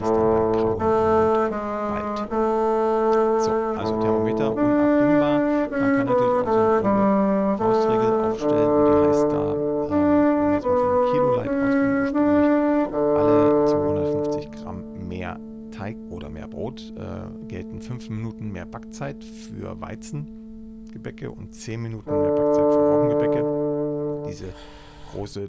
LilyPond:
\new Staff \with { instrumentName = "bassoon" } { \time 4/4 \tempo 4 = 79 a,4 a4 gis4 a4~ | a4 a,4 d'4. cis'8 | b8 a8 g4 a4 d4~ | d4 d'4 b4 cis'4 |
d'4 d2 a4~ | a1~ | a1~ | a4 d2. | }